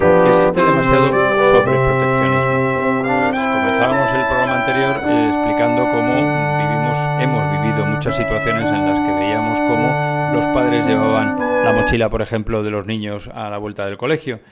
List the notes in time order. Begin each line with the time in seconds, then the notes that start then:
0.00 F3 B3 D4 G4
0.53 E3 C4 G4 C5
0.82 C3
1.12 G3 D5
1.38 B3
1.64 C3 C4 E5
2.76 C4
3.03 D4 F5
3.32 E4 C5 G5
3.62 A#4
3.88 C#4 A4 A5
4.47 G5
4.97 D4 F#5
6.11 D3
8.04 C#4 E4 E5
8.59 D4 F#5
9.74 D3
10.27 D4
10.83 C4
11.36 B3 B4 G#5